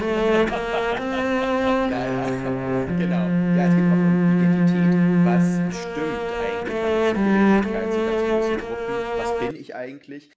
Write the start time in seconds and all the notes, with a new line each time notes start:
0.00 A3
0.48 A#3
0.97 C4
1.92 C3
2.87 F3
5.71 A#3
6.68 A3
7.15 G3
7.63 A3
8.59 A#3